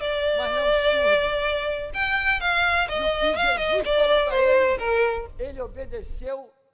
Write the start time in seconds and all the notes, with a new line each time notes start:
0.00 D5
1.94 G5
2.40 F5
2.88 D#5
3.36 F5
3.57 D#5
3.85 D5
4.30 C5
4.78 A#4